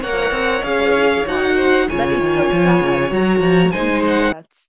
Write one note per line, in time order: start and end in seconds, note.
0.00 0.31 A#3
0.00 0.63 A#4
0.00 1.55 C#5
0.00 0.64 F#5
0.31 0.62 C4
0.62 1.24 C#4
0.62 1.25 G#4
0.62 1.25 F5
1.26 1.88 D#4
1.26 1.88 F#4
1.26 1.88 F#5
1.55 1.86 C5
1.88 2.19 C#3
1.88 3.09 F4
1.88 3.72 C#5
1.88 3.12 G#5
2.19 2.50 D#3
2.51 2.80 F3
2.80 3.10 C#3
3.09 3.40 F#3
3.09 3.70 F#4
3.09 3.71 A#5
3.40 3.70 F3
3.71 4.32 G#3
3.71 4.32 D#4
3.71 4.32 C5
3.71 4.02 G#5
4.07 4.32 F#5